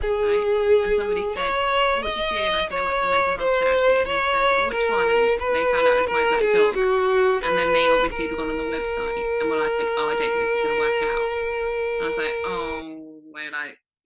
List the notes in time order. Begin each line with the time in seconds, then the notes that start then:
0.01 G#4
1.36 C#5
2.02 D#5
2.70 C#5
3.39 C5
4.05 C#5
4.70 A#4
5.39 B4
6.06 A#4
6.40 G#4
6.74 F#4
7.41 B4
8.10 A#4